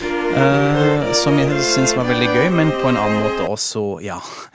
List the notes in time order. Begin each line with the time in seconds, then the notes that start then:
0.00 A#3 D4 F4 A#4
0.50 D#3 D#4 G4
0.72 A4 C5
0.97 A#3 A#4 D5
1.03 F4
1.27 D#5
1.49 A3 C5 F5
2.00 B3 D4 D5 G5
2.49 C4 G4 C5 D#5
3.00 G#4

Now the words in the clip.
Eh, som jeg syns var veldig gøy, men på en annen måte også, ja